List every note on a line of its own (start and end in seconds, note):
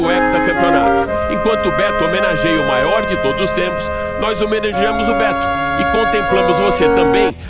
0.00 0.52 C4
0.00 0.55 D#4
0.00 0.80 G#4
0.00 0.52 G#5
0.52 1.04 C#4
0.52 0.81 F4
0.52 1.05 F5
0.80 1.07 G4
0.80 1.06 A#4
1.05 4.71 G#3
1.05 6.78 G#4
1.05 4.71 C5
1.05 4.70 D#5
4.70 6.26 C#3
4.70 7.30 C#5
4.70 6.77 F5
6.26 6.78 B3
6.77 7.30 A#3
6.77 7.30 C#4
6.77 7.29 F#5